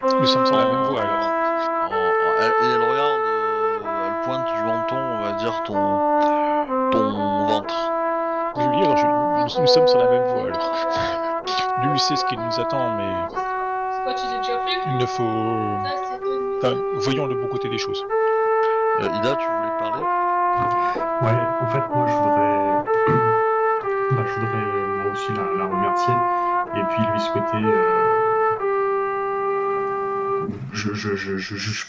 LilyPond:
\new Staff \with { instrumentName = "trombone" } { \time 4/4 \tempo 4 = 63 c'4 e'4 a'2 | e'2 d'4 c'8 d'8 | e'4 d'4 b4 e'4 | fis'4 e'4 fis'2~ |
fis'4 g'2 a'4 | e'4 f'4 e'4 d'4 | a'4 g'2 f'4 | e'4 a'4 g'2 | }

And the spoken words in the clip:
Nous sommes sur la même voie alors. en- en- elle- et elle regarde, euh, elle pointe du menton, on va dire ton ton ventre. Je lui dis, alors, je- nous, nous sommes sur la même voie alors. Nul sait ce qui nous attend, mais C'est quoi, tu l'as déjà fait il ne faut. Ça, Enfin, voyons le bon côté des choses. Euh, Ida, tu voulais parler? Ouais, en fait, moi, je voudrais, bah, je voudrais moi aussi la, remercier et puis lui souhaiter. euh, Je, je, juge